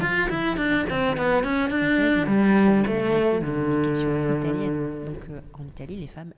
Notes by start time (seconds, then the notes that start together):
0.00 F4
0.29 E4
0.56 D4
0.89 C4
1.16 B3
1.43 C#4
1.70 D4
2.26 G3
2.86 A3
3.41 D3